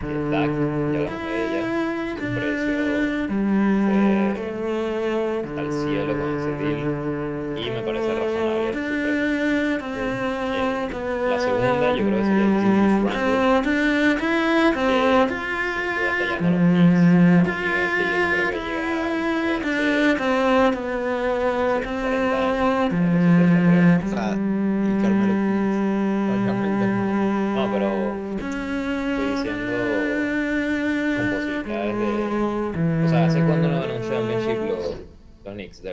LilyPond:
\new Staff \with { instrumentName = "cello" } { \time 4/4 \tempo 4 = 55 d4 e'4 d'4 g4 | a4 d2 a4 | d'4 c'4 b4 g4 | c'8 d'8 e'8 c'8 f'4 f4 |
f'4 e'4 d'8 c'8 b4 | c'4 f4 g2~ | g2 cis'4 d'4~ | d'4 gis4 e4 a4 | }